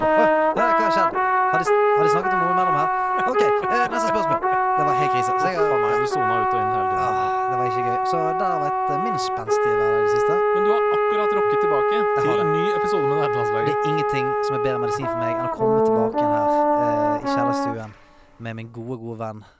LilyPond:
\new Staff \with { instrumentName = "trombone" } { \time 4/4 \tempo 4 = 108 dis'4 e'4 fis'4 gis'4 | fis'2 gis'8 fis'8 e'4 | fis'2 gis'4 fis'4~ | fis'1~ |
fis'4 gis'2.~ | gis'1~ | gis'2. e'4 | a4 d'2 cis'4 | }